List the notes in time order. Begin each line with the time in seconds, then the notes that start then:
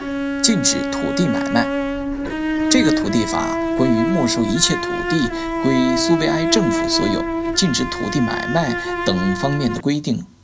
0.00 C#4
2.30 D#4
3.07 E4
4.54 F4
5.29 E4
7.53 F4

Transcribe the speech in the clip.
禁止土地买卖。这个土地法关于没收一切土地归苏维埃政府所有、禁止土地买卖等方面的规定，